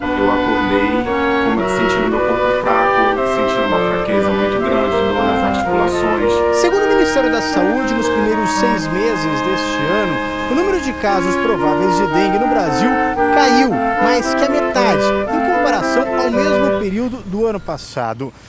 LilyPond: <<
  \new Staff \with { instrumentName = "flute" } { \time 4/4 \tempo 4 = 114 fis''2. e''4 | d''4 g''4 e''4 d''4~ | d''8. e''4 f''4. dis''8 d''16~ | d''8. g''2~ g''8 gis''8 ais''16~ |
ais''8. gis''2.~ gis''16~ | gis''2 ais''4 g''4 | fis''4 g''4 f''4 e''4 | d''4 f''4 e''4 d''4 | }
  \new Staff \with { instrumentName = "oboe" } { \time 4/4 b'2 cis''4 ais'4 | b'4 d''4 c''4.~ c''16 b'16~ | b'8. c''2 ais'8 a'8 ais'16~ | ais'2~ ais'8. c''4 cis''16~ |
cis''8. c''2.~ c''16~ | c''4 cis''4 ais'2 | a'4 g'4 a'4 g'8 a'8 | b'4 a'4 g'8 a'8 b'4 | }
  \new Staff \with { instrumentName = "clarinet" } { \time 4/4 d'2 cis'4 fis'4~ | fis'4 g'2 a'8. g'16~ | g'4.~ g'16 c'4 f'4~ f'16~ | f'8. dis'2.~ dis'16~ |
dis'1~ | dis'4 f'2 dis'8 d'8 | dis'4 d'4 c'8 d'8 e'8 f'8 | g'4 c'8 d'8 e'8 f'8 g'4 | }
  \new Staff \with { instrumentName = "bassoon" } { \time 4/4 b,4 b4 ais4 fis4 | b2 c'4 f8. g16~ | g8. c'8 ais8 a8 g8 f4 ais16~ | ais8. dis4 dis'8 d'8 c'8 ais8 gis16~ |
gis16 g8 gis2.~ gis16~ | gis4 cis'4 d'4 dis'4 | c'4 ais4 a8 b8 c'4 | g4 a8 b8 c'4 g4 | }
>>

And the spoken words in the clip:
Eu acordei sentindo meu corpo fraco, sentindo uma fraqueza muito grande, dor nas articulações. Segundo o Ministério da Saúde, nos primeiros seis meses deste ano, o número de casos prováveis de dengue no Brasil caiu mais que a metade em comparação ao mesmo período do ano passado.